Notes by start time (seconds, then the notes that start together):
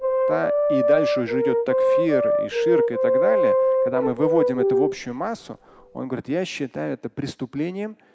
0.00 C5
0.41 D5
1.27 A#4
1.66 C5
2.08 D5
2.51 A#4
2.91 C5
3.92 B4
4.01 A4
4.17 B4
4.55 G4